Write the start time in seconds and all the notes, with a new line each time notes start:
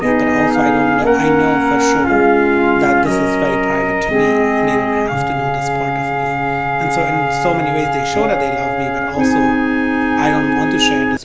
0.00 B3 D#4 G#4 D#5
0.53 F5
1.00 A#3 C#4 A#4 F#5
2.04 G#3 F4 F5
3.05 F#3 A#4 D#5
4.08 G#3 C4 G#4
5.07 C#3 C#4 F5
8.15 C#4
9.15 C4 D#4 G#5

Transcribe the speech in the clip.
me, but also I don't know. I know for sure that this is very private to me, and they don't have to know this part of me. And so, in so many ways, they show that they love me, but also I don't want to share this